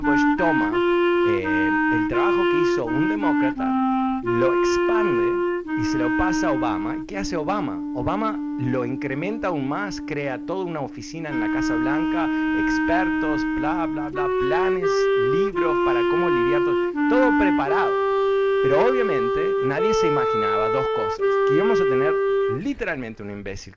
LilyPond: \new Staff \with { instrumentName = "clarinet" } { \time 4/4 \tempo 4 = 85 d'8 dis'8 f'4 dis'4 f'4 | dis'8 d'8 c'4 f'2 | dis'2 d'2~ | d'1 |
dis'1 | fis'4 g'4 f'2 | d'4 g'2. | a'2 g'2 | }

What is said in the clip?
Bush toma eh, el trabajo que hizo un demócrata, lo expande y se lo pasa a Obama. ¿Y qué hace Obama? Obama lo incrementa aún más, crea toda una oficina en la Casa Blanca, expertos, bla, bla, bla, planes, libros para cómo lidiar todo, todo preparado. Pero obviamente nadie se imaginaba dos cosas, que íbamos a tener literalmente un imbécil